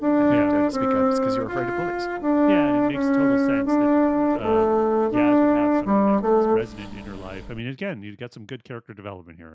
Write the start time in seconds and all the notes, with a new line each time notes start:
0.00 D4
0.72 C4
1.47 F4
2.21 D4
2.92 C#4
3.65 D4
4.42 A3
5.10 D4
5.85 G3
6.21 A3